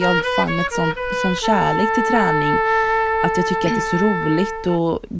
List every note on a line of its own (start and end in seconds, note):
0.00 0.22 A#4
0.22 0.46 B4
0.46 0.70 C#5
0.70 0.94 A#4
0.96 1.42 B4
1.42 4.79 A4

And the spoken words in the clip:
Jag fann ett sån, sån kärlek till träning. Att jag tycker att det är så roligt och